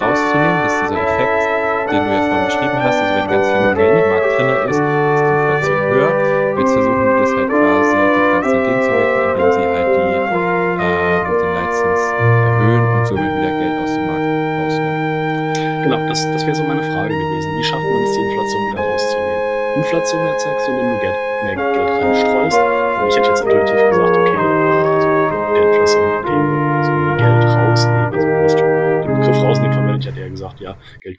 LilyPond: <<
  \new Staff \with { instrumentName = "trumpet" } { \time 4/4 \tempo 4 = 64 d''4 e''4 fis''4 g''8 fis''8 | e''4 d''2 c''4 | d''4 e''4 f''4. dis''8 | d''2 g''2~ |
g''2~ g''16 ais''4.~ ais''16 | gis''2. f''4~ | f''4 dis''8 cis''8 c''8 cis''8 c''4 | ais'2 g'4 gis'4 | }
  \new Staff \with { instrumentName = "horn" } { \time 4/4 a'2. d''8 b'8 | cis''4 a'4 b'4 c''4 | a'8 b'8 c''2 ais'8 a'8 | ais'1~ |
ais'1 | c''2. gis'4 | cis''8 c''8 ais'8 gis'8 g'4 gis'4 | f'2 dis'2 | }
  \new Staff \with { instrumentName = "trombone" } { \time 4/4 fis'4 e'4 d'2 | a'8 g'8 fis'4 g'2 | f'4 g'4 c'4 f'4~ | f'2 dis'2~ |
dis'1~ | dis'2. cis'8 dis'8 | f'4 ais4 dis'2 | f'4 d'4 ais4 gis4 | }
  \new Staff \with { instrumentName = "tuba" } { \time 4/4 d'4 cis'4 d'8 cis'8 b8 g8 | a4 d4 g4 c'4 | d'4 c'8 ais8 a8 g8 f4 | ais4 ais,4 dis2~ |
dis2. g4 | gis2. cis'8 c'8 | ais8 gis8 g8 f8 dis4 gis4 | d4 ais,4 dis4 c4 | }
>>